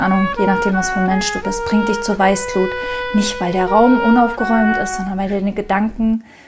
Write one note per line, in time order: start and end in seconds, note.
0.00 0.36 C#5
0.36 0.72 A#4
0.72 1.08 F#4
1.08 1.42 G#4
1.42 2.16 A#4
2.19 3.65 B4
3.66 4.37 A#4
4.37 5.11 F#4